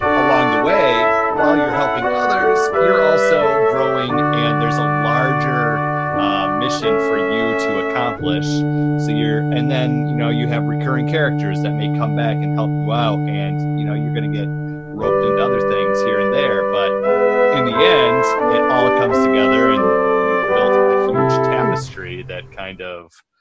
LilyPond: <<
  \new Staff \with { instrumentName = "trumpet" } { \time 4/4 \tempo 4 = 88 d''4 e''4 fis''2 | e''2 d''2~ | d''2 e''2 | fis''1~ |
fis''1~ | fis''2 d''2~ | d''4 e''4 c''4 d''4 | e''4 d''2 a'4 | }
  \new Staff \with { instrumentName = "horn" } { \time 4/4 a'2. d''4~ | d''4 cis''4 a'2~ | a'1~ | a'1~ |
a'1~ | a'2 b'2~ | b'2 a'4. g'8~ | g'4 a'4 g'2 | }
  \new Staff \with { instrumentName = "trombone" } { \time 4/4 fis'4 e'4 d'8 e'8 fis'4 | b'4 a'8 g'8 fis'2~ | fis'2 cis'2 | d'1~ |
d'1~ | d'1~ | d'4 b4 e'4 d'4 | c'2 b4 e'4 | }
  \new Staff \with { instrumentName = "tuba" } { \time 4/4 d'4 cis'4 d'8 cis'8 b8 a8 | g4 a4 d2~ | d4 d'4 a2 | d1~ |
d1~ | d2 g2~ | g4 gis4 a4 b4 | c'4 fis4 g4 c4 | }
>>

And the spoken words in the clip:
along the way while you're helping others you're also growing and there's a larger uh, mission for you to accomplish so you're and then you know you have recurring characters that may come back and help you out and you know you're going to get roped into other things here and there but in the end it all comes together and you built a huge tapestry that kind of